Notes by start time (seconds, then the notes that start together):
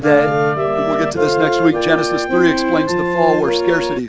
0.00 D3 A3 D5 F5
0.55 G3 A#3 E5
1.13 A3 F4 C5 F5
1.70 A#3 D5 G5
2.28 C4 E4 C5
2.86 F3 F4 A5
3.42 A#3 A#4 C#5